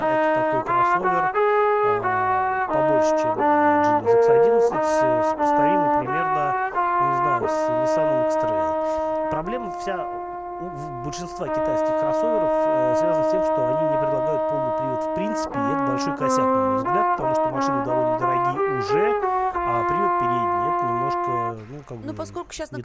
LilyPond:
\new Staff \with { instrumentName = "trombone" } { \time 4/4 \tempo 4 = 89 dis'4 f'8 fis'8 gis'4 fis'4 | dis'4 d'4 ais4 dis'4 | d'4 fis'4 f'4 dis'4~ | dis'2 f'2~ |
f'4 dis'2.~ | dis'2. cis'4 | c'4 f'8 dis'8 cis'8 dis'8 f'8 g'8 | gis'8 fis'8 f'2. | }